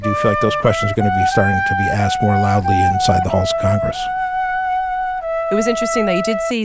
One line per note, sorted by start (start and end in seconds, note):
0.02 0.63 D5
0.63 0.95 E5
0.98 1.30 F#5
1.30 1.95 G5
1.96 2.61 F#5
2.63 2.92 G5
2.92 3.24 F#5
3.28 3.92 E5
3.92 5.21 F#5
5.21 6.51 E5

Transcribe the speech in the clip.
do feel like those questions are going to be starting to be asked more loudly inside the halls of Congress. It was interesting though, you did see